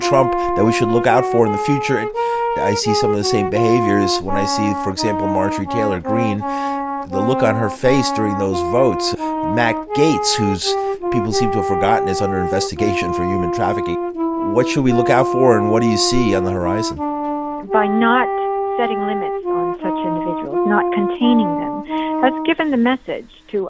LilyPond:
\new Staff \with { instrumentName = "saxophone" } { \time 4/4 \tempo 4 = 85 f'4. fis'8 gis'4 ais'4 | gis'8 fis'8 f'4 cis'4 dis'4 | cis'8 c'8 cis'4 c'4 cis'4 | f'4 dis'4 gis'4 g'8 f'8 |
g'2 f'2 | e'4 f'2~ f'8 e'8 | d'4 g'2~ g'8 f'8 | dis'4 f'4 d'4 dis'4 | }